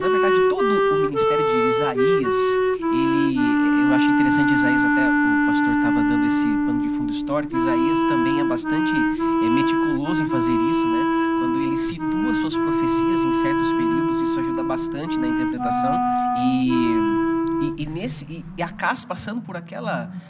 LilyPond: \new Staff \with { instrumentName = "clarinet" } { \time 4/4 \tempo 4 = 108 fis'4 g'4 a'4. g'8 | fis'4 e'4 d'2~ | d'1~ | d'4. e'2 dis'8~ |
dis'8 e'4. dis'8 e'4.~ | e'4. dis'4 e'4.~ | e'2. dis'4 | b2 e'2 | }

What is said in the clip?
Na verdade, todo o ministério de Isaías ele, eu acho interessante Isaías, até o pastor estava dando esse pano de fundo histórico, Isaías também é bastante é, meticuloso em fazer isso, né? Quando ele situa suas profecias em certos períodos, isso ajuda bastante na interpretação e e, e nesse e, e passando por aquela